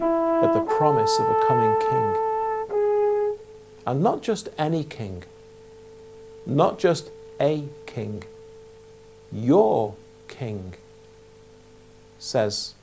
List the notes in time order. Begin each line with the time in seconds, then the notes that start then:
0.00 E4
0.66 A4
2.69 G#4
3.36 A4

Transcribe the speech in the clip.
at the promise of a coming king. And not just any king, not just a king, your king, says